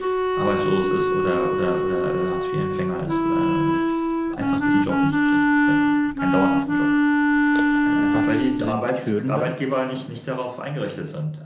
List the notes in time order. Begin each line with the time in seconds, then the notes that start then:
0.00 F#4
3.06 E4
4.38 C#4
4.59 D4
4.87 C#4
5.10 D4
6.14 C#4
6.66 D4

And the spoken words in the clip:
arbeitslos ist oder, oder, oder Hartz-IV-Empfänger ist oder einfach diesen Job nicht kriegt, oder keinen dauerhaften Job. Einfach weil die Arbeit, Arbeitgeber nicht, nicht darauf eingerichtet sind.